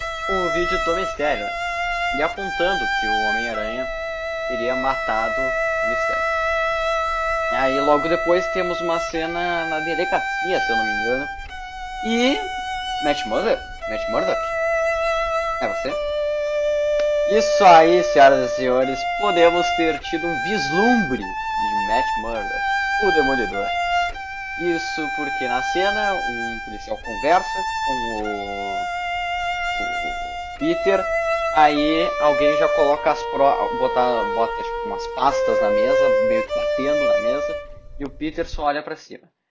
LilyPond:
\new Staff \with { instrumentName = "violin" } { \time 4/4 \tempo 4 = 51 e''4 f''4 g''4 e''4~ | e''2.~ e''8. g''16~ | g''4.~ g''16 fis''2 e''16~ | e''4. d''2~ d''8 |
f''4 g''4 a''4 g''4 | f''8 g''2~ g''8 a''4 | f''2 e''4 d''4 | ais'2 c''4 d''4 | }